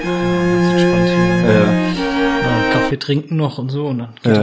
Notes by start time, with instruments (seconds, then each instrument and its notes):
0.00 cello F3, viola F4, violin C5 G#5
1.50 viola D#4
1.94 cello A#3, viola C#4, violin A#4 G5
2.43 cello C4, viola D#4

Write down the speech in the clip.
ja, ja, ganz entspannt hier. Ne? Ja. Ja, Kaffee trinken noch und so und dann geht Ja.